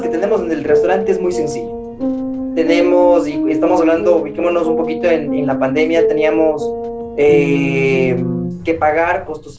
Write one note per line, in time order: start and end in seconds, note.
0.00 0.66 A#3
0.67 1.31 A3
1.31 1.97 A#3
1.99 2.64 C4
2.64 3.29 D4
3.29 3.95 D#4
3.97 4.62 G#3
4.62 5.26 A#3
5.26 5.92 C4
5.95 6.58 A3
6.58 7.24 A#3
7.27 7.90 E3
7.90 8.56 F3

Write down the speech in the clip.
que tenemos en el restaurante es muy sencillo. Tenemos, y estamos hablando, ubiquémonos un poquito en, en la pandemia, teníamos eh, que pagar costos